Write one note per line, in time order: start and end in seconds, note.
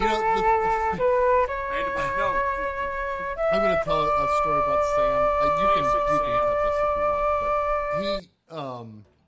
0.00 0.96 A4
0.98 1.46 B4
1.47 3.36 C#5
3.36 3.85 E5
3.86 8.20 D5